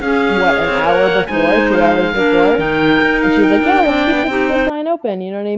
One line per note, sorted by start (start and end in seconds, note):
0.00 0.64 C#4
0.00 0.44 C#4
0.00 0.44 G#4
0.00 0.87 F5
0.44 0.83 G#4
0.44 1.29 C#5
0.65 0.84 C4
0.83 1.27 A#3
0.83 1.26 A#4
0.83 1.27 F#5
1.27 2.15 G#3
1.27 2.14 D#4
1.27 2.13 C5
1.27 1.69 G#5
1.72 2.58 F5
2.13 2.58 A#3
2.13 2.57 D4
2.13 3.85 A#4
2.57 3.01 D#3
2.57 3.85 D#4
2.57 3.21 G5
3.01 3.62 D#4
3.21 3.42 F5
3.42 4.70 G5
3.62 3.84 D4
3.85 4.08 C4
3.85 4.27 D4
3.85 4.28 D5
4.10 4.27 B3
4.27 4.69 C4
4.27 4.70 D#4
4.27 4.50 G4
4.50 4.70 C5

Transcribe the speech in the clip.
what an hour before, 2 hours before. And she was like, "Yeah, let's keep this this line open." You know what I